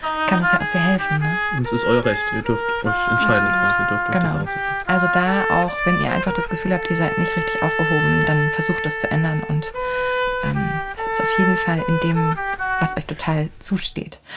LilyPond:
\new Staff \with { instrumentName = "oboe" } { \time 4/4 \tempo 4 = 148 dis'4 f'8 gis'4 g'8 gis'4 | ais'4 gis'4 ais'4 f'4~ | f'2. g'4 | f'4 a'4 d''4 c''8 ais'8 |
a'1~ | a'1 | b'2 g'4 a'4~ | a'4 b'4 a'8 g'8 fis'4 | }